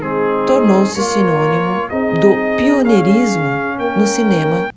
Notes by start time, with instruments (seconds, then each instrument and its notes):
0.00 tuba G#3, trombone C4, horn D#4, trumpet G#4
0.94 tuba A#3, trombone F4, horn A#4, trumpet C#5
1.88 tuba C4, trombone D#4, horn G#4, trumpet D#5
2.84 trombone C#4, tuba C#4, trumpet F5
3.78 tuba A#3, horn A#4, trumpet G5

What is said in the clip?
tornou-se sinônimo do pioneirismo no cinema